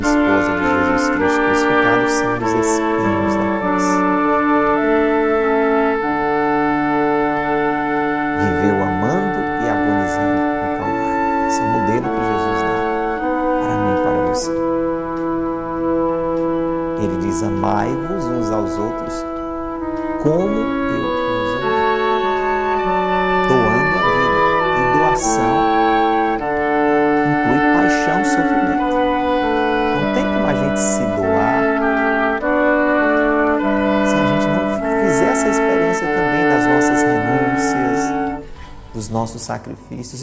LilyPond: <<
  \new Staff \with { instrumentName = "flute" } { \time 4/4 \tempo 4 = 50 a'4 d''4 cis''4 d''4 | e''4 fis''2.~ | fis''4 a''4 fis''2 | gis''1~ |
gis''2 a''2 | b''8 a''8 g''4 fis''2~ | fis''4 e''2 d''4 | e''2 fis''2 | }
  \new Staff \with { instrumentName = "oboe" } { \time 4/4 f'4 g'4 a'2~ | a'1~ | a'2 cis''4 b'4~ | b'1~ |
b'4 cis''2 d''4~ | d''4 cis''4 a'2 | b'2 a'8 g'8 fis'4 | b'4 a'2. | }
  \new Staff \with { instrumentName = "clarinet" } { \time 4/4 d'2 e'4 d'4~ | d'8 cis'8 d'2.~ | d'4 e'2 dis'4 | e'1~ |
e'2 fis'2 | gis'8 fis'8 e'4 d'2~ | d'2 cis'4 d'4~ | d'4 cis'4 d'4 cis'4 | }
  \new Staff \with { instrumentName = "bassoon" } { \time 4/4 d'8 c'8 ais4 a8 g8 fis8 d8 | a4 d2. | d'4 cis'4 a4 b4 | e2. e'4~ |
e'8 dis'8 cis'8 b8 a8 gis8 fis4 | e4 a4 d4 d'8 cis'8 | b8 a8 g4 a4 b8 a8 | g4 a4 d2 | }
>>